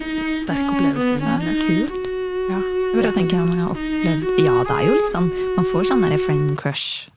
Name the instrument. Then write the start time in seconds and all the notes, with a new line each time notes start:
viola
0.00 D#4
0.49 C#4
0.95 B3
1.19 C#4
1.40 D#4
1.88 F#4
3.75 D#4
4.21 F#4
4.65 G#4
5.16 F#4